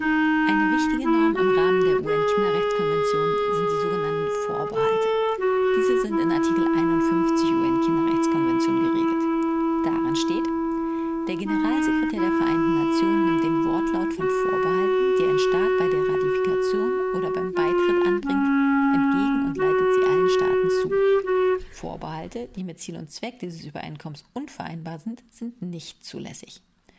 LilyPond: \new Staff \with { instrumentName = "clarinet" } { \time 4/4 \tempo 4 = 89 dis'4. e'8 fis'4 gis'4~ | gis'2. a'4 | fis'4 e'2.~ | e'1~ |
e'4 dis'4 e'2~ | e'4 fis'2.~ | fis'2 f'4 cis'4~ | cis'4 fis'2 g'8 fis'8 | }